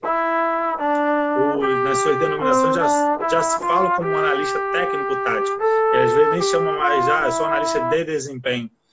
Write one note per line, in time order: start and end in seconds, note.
0.04 0.78 E4
0.78 1.58 D4
1.61 2.40 G4
2.40 2.79 C4
2.79 3.19 D4
3.20 3.60 E4
3.61 4.01 F4
4.01 5.59 G4
5.59 6.38 A4
6.38 6.78 G4
6.80 7.20 F4
7.20 7.97 E4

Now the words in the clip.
ou nas suas denominações, já, já se fala como um analista técnico-tático. E às vezes nem chama mais, ah, eu sou analista de desempenho.